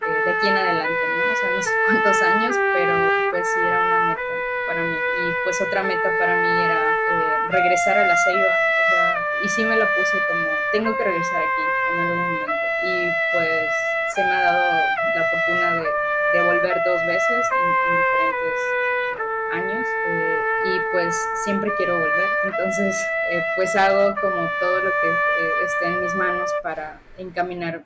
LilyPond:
\new Staff \with { instrumentName = "trumpet" } { \time 4/4 \tempo 4 = 72 a'4 b'4 a'4 g'4 | a'4 b'2 a'4~ | a'4 f''4 e''4 d''4~ | d''4 c''2 e''4~ |
e''4 g''4 e''4 d''4 | e''4 c''4 b'4 a'4~ | a'2 d''4 e''4~ | e''4 d''2. | }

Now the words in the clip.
eh, de aquí en adelante, ¿no? O sea, no sé cuántos años, pero pues sí era una meta para mí. Y pues otra meta para mí era eh, regresar a la Ceiba, o sea, y sí me la puse como, tengo que regresar aquí en algún momento. Y pues se me ha dado la fortuna de, volver dos veces en diferentes eh, años eh, y pues siempre quiero volver. Entonces eh, pues hago como todo lo que esté en mis manos para encaminar